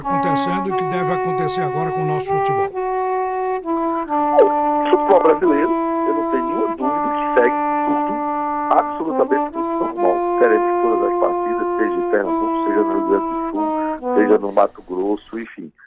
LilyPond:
\new Staff \with { instrumentName = "saxophone" } { \time 4/4 \tempo 4 = 133 cis'4. fis'2~ fis'8~ | fis'4 g'4 fis'2 | e'4 d'2. | e'2. d'4~ |
d'1 | c'8 d'8 e'4 f'2~ | f'2. e'4~ | e'2 dis'4 b4 | }